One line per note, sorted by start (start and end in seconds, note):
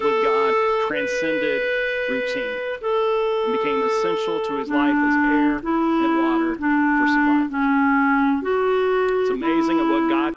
0.00 0.92 A4
0.92 2.80 B4
2.81 4.66 A4
4.66 5.60 D4
5.62 6.56 E4
6.58 7.49 D4
7.49 8.42 C#4
8.42 9.35 F#4
9.40 10.33 E4